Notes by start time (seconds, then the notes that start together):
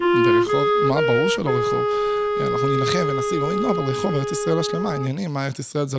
0.00 F4
0.46 G#4
0.93 A#4
1.44 G#4